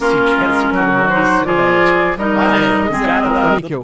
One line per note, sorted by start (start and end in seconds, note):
0.00 0.35 A#3
0.00 1.07 C#4
0.00 0.73 F4
0.00 1.09 A#4
0.37 0.71 G#3
0.71 1.43 F#3
0.71 1.46 F#4
1.09 1.44 D#4
1.09 1.44 C5
1.44 2.16 F3
1.44 2.16 F4
1.44 2.18 G#4
1.44 2.16 D5
2.16 2.89 G3
2.16 2.88 D#4
2.16 2.90 A#4
2.16 3.59 D#5
2.88 3.59 G#3
2.88 3.59 C4
2.88 3.23 G#4
3.23 3.59 A#4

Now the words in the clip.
sequer se formou no ensino médio. Olha Ah, aí, ó. o é, cara ô, da, ô, do- Níquel.